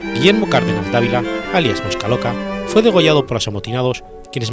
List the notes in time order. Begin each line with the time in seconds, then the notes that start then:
0.00 G3 E4 A#4 G5
0.44 F3 A4 A5
0.62 D4
0.81 G3 B4 G5
1.01 E4
1.22 A3 C5 F5
1.43 B3 D4 G4
1.61 C4 E4 E5
1.85 F4 C5
2.02 G3 G4 D5
2.24 D4
2.47 G4 B4
2.66 F4
2.85 C3 E4 G4 C5